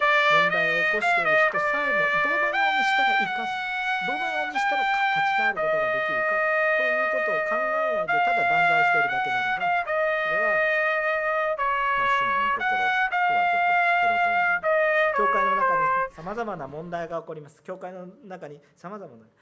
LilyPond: \new Staff \with { instrumentName = "trumpet" } { \time 4/4 \tempo 4 = 119 d''4 dis''4 f''8 dis''8 d''4~ | d''4 g''4. fis''4.~ | fis''4 g''2 dis''4~ | dis''1 |
f''2 fis''4 f''8 dis''8~ | dis''2. cis''4~ | cis''4 fis''4 f''2~ | f''4 dis''4 cis''4 c''4 | }